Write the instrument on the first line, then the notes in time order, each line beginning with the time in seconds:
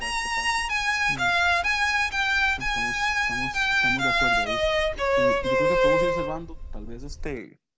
violin
0.00 A#5
0.69 G#5
1.18 F5
1.63 G#5
2.11 G5
2.60 G#5
3.53 G5
3.98 F5
4.45 D#5
4.98 C#5
5.43 C5